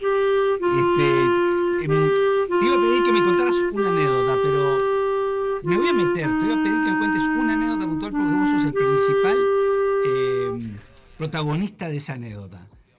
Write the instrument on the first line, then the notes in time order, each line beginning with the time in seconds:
clarinet
0.00 G4
0.59 F4
1.86 G4
2.47 F4
3.73 G4
5.63 F4
6.19 D#4
8.09 D4
8.72 G4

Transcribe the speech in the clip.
Este, em, te iba a pedir que me contaras una anécdota, pero me voy a meter, te voy a pedir que me cuentes una anécdota puntual porque vos sos el principal em, protagonista de esa anécdota.